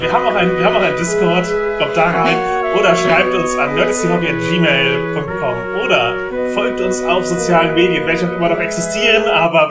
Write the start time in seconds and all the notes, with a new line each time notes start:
0.00 B3 F#4 B4 D#5
1.04 G#3 G#4 E5
2.09 A#3 F#4 C#5 F#5
2.62 E5
3.14 B3 D#5
3.66 G#4 B4
3.95 A4
4.21 E3 G#4 C#5
5.26 F#3 F#4 A#4
6.29 B3 B4 D#5
7.35 A#3
8.40 G#3 G#4 E5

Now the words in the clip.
wir haben auch ein, wir haben auch ein Discord, kommt da rein oder schreibt uns an nerdistyhobby@gmail.com oder folgt uns auf sozialen Medien, welche auch immer noch existieren, aber